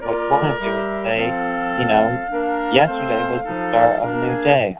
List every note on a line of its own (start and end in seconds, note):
0.00 0.27 A#3
0.00 0.59 F4
0.00 1.14 A#4
0.00 0.58 D5
0.27 0.56 A3
0.59 1.13 G3
0.59 1.13 G4
0.59 1.16 E5
1.13 2.27 F3
1.13 2.28 C4
1.13 2.30 A4
1.13 4.56 F5
2.28 2.86 A#3
2.28 2.85 D4
2.28 2.86 A#4
2.85 3.43 A3
2.85 3.42 C4
2.85 3.43 C5
3.43 4.02 F3
3.43 4.00 D#4
3.43 4.01 A4
4.01 4.56 A#3
4.01 4.56 D4
4.01 4.27 A#4
4.27 4.55 G#4